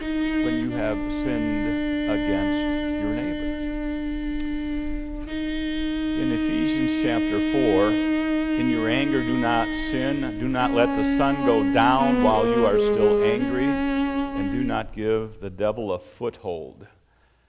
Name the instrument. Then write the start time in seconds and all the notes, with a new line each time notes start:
viola
0.00 D#4
0.68 D4
5.27 D#4
10.59 C#4
11.98 B3
12.35 A#3
12.70 G#3
13.38 C#4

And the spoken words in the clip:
when you have sinned against your neighbor. In Ephesians chapter 4, in your anger, do not sin. Do not let the sun go down while you are still angry and do not give the devil a foothold.